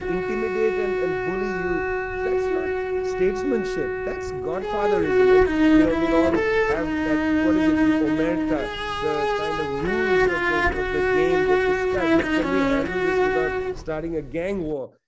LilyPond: \new Staff \with { instrumentName = "cello" } { \time 4/4 \tempo 4 = 140 fis'1~ | fis'1~ | fis'2~ fis'8. gis'4 fis'16~ | fis'8. dis'4 e'4 a'4 dis'16~ |
dis'1 | gis'2. fis'4 | f'4 fis'2. | e'8 dis'8 cis'4 fis'2 | }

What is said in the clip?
intimidate and, and bully you, that's not statesmanship. That's Godfatherism. And, you know, they'd all have that, what is it, the Omerta, the kind of rules of the of the game they discuss look can we handle this without starting a gang war